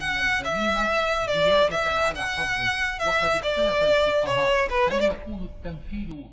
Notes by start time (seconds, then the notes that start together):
0.00 F#5
0.44 E5
1.27 D5
1.70 E5
2.15 F#5
2.99 E5
3.42 D5
4.25 C#5
4.69 B4
4.90 C#5
5.00 D5